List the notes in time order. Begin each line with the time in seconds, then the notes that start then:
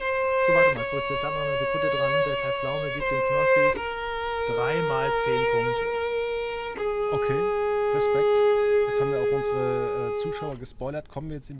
0.00 C5
0.76 C#5
3.00 C5
3.76 A#4
6.77 G#4